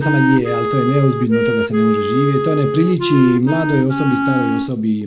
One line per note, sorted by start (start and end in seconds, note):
0.00 0.41 D#4
0.41 1.27 G#4
1.28 1.70 A#4
1.70 2.97 G#4
2.97 3.40 F4
3.43 3.86 D#4
3.86 4.69 C#4